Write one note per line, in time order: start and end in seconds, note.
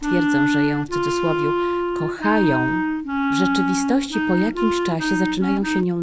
0.01 0.88 D4
0.88 2.18 F4
2.18 3.04 D#4
3.04 4.09 C#4
4.09 4.52 D#4
4.53 4.96 F4
4.96 5.38 D#4
5.38 5.59 C#4
5.61 5.82 D#4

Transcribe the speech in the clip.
twierdzą, że ją w cudzysłowie kochają, w rzeczywistości po jakimś czasie zaczynają się nią